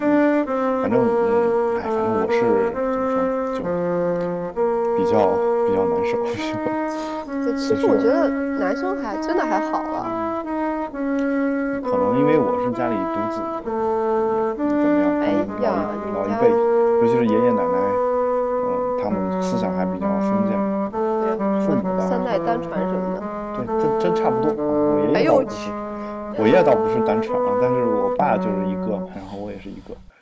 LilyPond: \new Staff \with { instrumentName = "bassoon" } { \time 4/4 \tempo 4 = 66 d'8 c'8 ais4 a8 ais8 c'4 | f4 ais2 dis'4 | cis'2 dis'4 e'8 dis'8 | cis'4 b4 e'4 a4 |
d'4 gis4 ais4 b4~ | b4 fis4 g4 a8 g8 | fis8 e8 fis8 gis8 a4 d4 | gis4 a4 b4 fis4 | }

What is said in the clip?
嗯，反正嗯，哎，反正我是怎么说呢？就比较比较难受。对，其实我觉得男生还真的还好了。可能因为我是家里独子嘛，也也怎么样？他们老一老一辈，尤其是爷爷奶奶，嗯，他们思想还比较封建，是吧？对啊，父母的三代单传什么的。对，真真差不多啊。我爷爷倒不是，我爷爷倒不是单传啊，但是我爸就是一个，然后我也是一个，